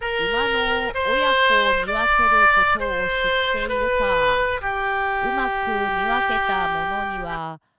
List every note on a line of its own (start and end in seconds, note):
0.01 0.93 A#4
0.94 1.86 C5
1.86 2.79 D5
2.79 3.68 C5
3.68 4.61 B4
4.61 7.38 G4